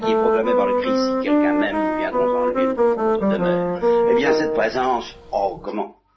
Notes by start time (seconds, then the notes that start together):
0.00 A3
0.42 B3
0.83 C4
1.25 D4
1.71 D#4
2.10 B3
2.53 C4
2.76 A#3
2.96 A3
3.20 G3
3.37 F3
3.79 A#3
4.22 D#3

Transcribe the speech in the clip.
qui est proclamée par le Christ, si quelqu'un m'aime, nous viendrons en lui et nous y ferons notre demeure. Eh bien, cette présence, oh, comment,